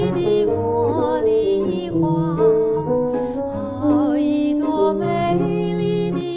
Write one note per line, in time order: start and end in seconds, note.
0.00 0.21 F#3
0.23 0.46 G#3
0.46 0.94 A#3
0.97 1.19 B3
1.19 1.42 A3
1.42 1.66 G3
1.66 1.90 F#3
1.91 2.37 E3
2.37 2.84 A3
2.86 3.33 B3
3.33 3.81 C#4
3.81 4.75 D4
4.75 5.23 G3
5.29 6.21 F3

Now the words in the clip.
的茉莉花，好一朵美丽的